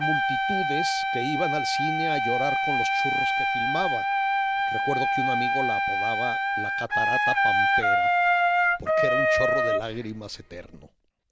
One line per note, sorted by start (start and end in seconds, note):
0.00 6.89 G5
6.89 7.35 G#5
7.35 7.82 G5
7.82 8.80 F5
8.85 9.84 D#5